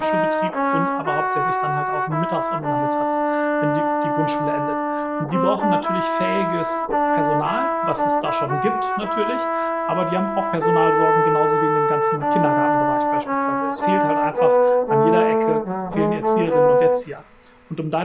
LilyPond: \new Staff \with { instrumentName = "trombone" } { \time 4/4 \tempo 4 = 113 dis'4 cis'4 fis'2 | e'4 d'2.~ | d'2 c'8 d'8 e'4~ | e'4 d'4 e'4 d'8 e'8 |
fis'4 e'2. | a'2. d'4~ | d'4 cis'4 d'4 b4 | a4. fis8 gis8 a8 b4 | }